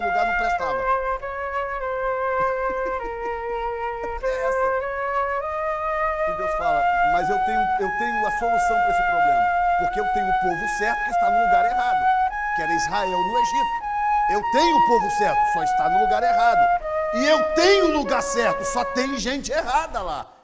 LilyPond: \new Staff \with { instrumentName = "flute" } { \time 4/4 \tempo 4 = 100 f''4 c''4 cis''4 c''4~ | c''4 ais'2 c''4 | cis''4 dis''2 f''4 | fis''4 gis''4 f''2~ |
f''8 fis''4 gis''4 f''4 fis''8~ | fis''8 gis''4 ais''4. gis''4 | ais''4 gis''4 fis''4 f''4 | dis''2 cis''2 | }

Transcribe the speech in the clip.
lugar não prestava. Olha essa. E Deus fala: Mas eu tenho, eu tenho a solução para esse problema, porque eu tenho o povo certo que está no lugar errado, que era Israel no Egito. Eu tenho o povo certo, só está no lugar errado. E eu tenho o lugar certo, só tem gente errada lá.